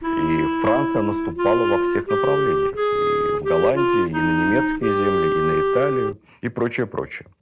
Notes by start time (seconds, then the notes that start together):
0.01 E4
1.35 F4
2.06 G4
2.73 G#4
3.42 G4
3.73 F4
4.10 D#4
4.79 G4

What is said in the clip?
И Франция наступала во всех направлениях. И в Голландии, и на немецкие земли, и на Италию, и прочее, прочее.